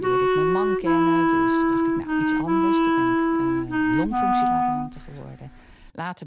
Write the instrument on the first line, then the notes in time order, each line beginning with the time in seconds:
clarinet
0.00 F#4
0.81 E4
2.03 D#4
2.44 E4
3.67 D#4
4.08 B3